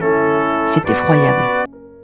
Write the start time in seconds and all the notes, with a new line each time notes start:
0.00 A3 C#4 E4 A4
0.82 B3 F#4 B4 D5